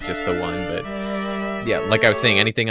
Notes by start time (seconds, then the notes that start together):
0.00 D4 A4 E5 F5
0.42 D5
0.83 G3 A#4 E5
1.65 A3 A4 C#5
2.11 G4